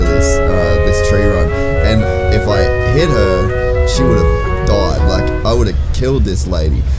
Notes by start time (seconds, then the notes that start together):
0.00 C#4 G#4 C#5 E5
0.49 G#3 C5 D#5
1.47 C#4 C#5 E5
1.74 B3
1.96 A#3 F#4 F#5
2.47 B3 B4 D#5
2.98 F#3 A#4 C#5
3.46 B3 B4 D#5
3.74 E5
3.94 E3 G#4 C#5
4.44 F#3 F#4 A#4
4.69 E4
4.95 B2 D#4 F#4 B4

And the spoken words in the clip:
of this uh, this tree run. And if I hit her, she would have died. Like I would have killed this lady.